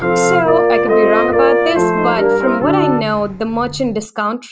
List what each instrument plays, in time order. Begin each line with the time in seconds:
0.00 tuba F3, trombone C4, horn A4, trumpet F5
0.42 trombone A#3, tuba A#3, horn F4, trumpet D5
0.86 tuba A3, trombone C4, trumpet D#5
1.30 tuba A#3, trombone A#3, trumpet D5
1.74 tuba F3, trombone A3, trumpet C5
1.95 horn D#4
2.16 tuba G3, trombone A#3, horn D4, trumpet A#4
2.41 trombone C4, horn E4
2.60 tuba D3, trombone D4, horn F#4, trumpet A4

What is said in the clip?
So I could be wrong about this, but from what I know, the merchant discount